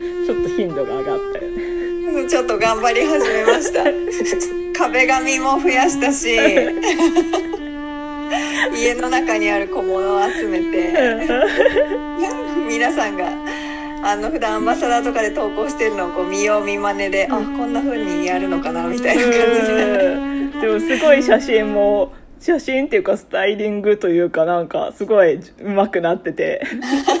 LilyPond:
\new Staff \with { instrumentName = "viola" } { \time 4/4 \tempo 4 = 87 f'4 g'4 f'2 | g'4 f'2 dis'4 | cis'4 e'2 d'4~ | d'4 e'4 fis'4 e'4 |
d'1~ | d'4 e'8 cis'8 d'2~ | d'4 cis'4 d'8 cis'8 b4 | a8 b8 cis'8. d'16 e'8 b8 cis'4 | }